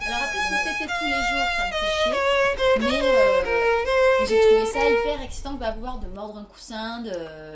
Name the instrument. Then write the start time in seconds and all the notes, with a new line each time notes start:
violin
0.00 G#5
0.87 F5
1.71 D#5
2.12 C#5
2.57 C5
2.81 C#5
2.90 D#5
3.00 C5
3.44 A#4
3.85 C5
4.28 A4
4.73 A#4